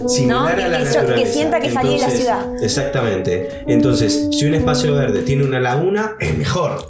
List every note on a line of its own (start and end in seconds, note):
0.00 0.88 B3
0.88 1.80 A#3
1.80 2.72 B3
2.72 3.65 C#4
3.65 4.58 D4
4.58 5.50 B3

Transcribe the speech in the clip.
Similar ¿no? a Que- la que, yo- naturaleza. que sienta que salí de la ciudad. Exactamente. Entonces, si un espacio verde tiene una laguna, es mejor.